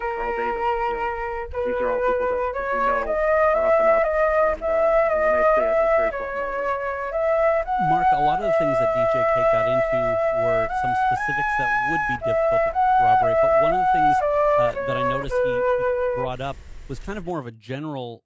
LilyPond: \new Staff \with { instrumentName = "flute" } { \time 4/4 \tempo 4 = 118 ais'2. b'4~ | b'4 cis''4 dis''4 e''4 | dis''4 e''4 dis''4 e''4 | cis''2 e''4 fis''4~ |
fis''8 e''2.~ e''8~ | e''4 fis''4 gis''2 | e''4 fis''4 e''4 fis''4 | d''4 cis''4 b'2 | }